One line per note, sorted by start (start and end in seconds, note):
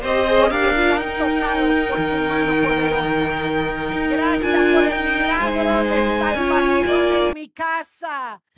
0.00 0.51 C4
0.00 0.26 G4
0.00 0.49 C5
0.00 0.51 D#5
0.26 0.50 G#4
0.50 0.97 D4
0.50 0.75 G4
0.50 5.38 A#4
0.50 0.99 F5
0.75 0.99 F4
0.97 1.94 D#4
0.97 4.40 D#4
0.97 4.41 G5
1.96 3.92 D#3
3.93 4.41 D#4
4.41 4.90 D4
4.41 4.89 F4
4.41 4.89 G#5
4.89 6.36 D#4
4.89 5.39 D#4
4.89 5.38 G5
5.39 6.34 G#3
5.39 6.36 C5
5.39 7.33 G#5
6.34 6.82 C#4
6.34 7.33 F4
6.34 6.84 C#5
6.85 7.33 A#3
6.85 7.33 D5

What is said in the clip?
porque están tocados por tu mano poderosa. Gracias por el milagro de salvación en mi casa.